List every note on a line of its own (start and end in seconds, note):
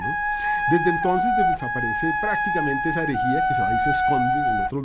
0.00 1.03 G#5
1.03 1.55 F#5
1.59 3.12 G#5
3.12 4.68 F#5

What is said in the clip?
¿no? Desde entonces desaparece prácticamente esa herejía que se va y se esconde en otros